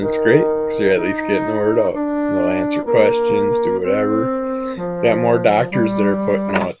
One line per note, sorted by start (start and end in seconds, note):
0.00 0.95 D#3
0.95 1.90 D#4
1.93 2.85 D4
2.85 3.80 A#3
3.83 4.76 C4
4.76 5.71 F3
5.71 6.66 G3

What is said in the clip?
it's great because you're at least getting the word out. They'll answer questions, do whatever. Got more doctors that are putting out